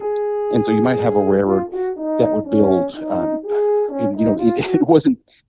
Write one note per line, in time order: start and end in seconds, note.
0.00 1.45 G#4
1.46 1.71 F4
1.72 1.96 F#4
1.96 2.44 D#4
2.44 2.92 C#4
2.94 3.43 D#4
3.43 3.88 G#4
3.88 4.13 C#4
4.16 4.37 D#4
4.37 4.62 F4
4.63 4.84 F#4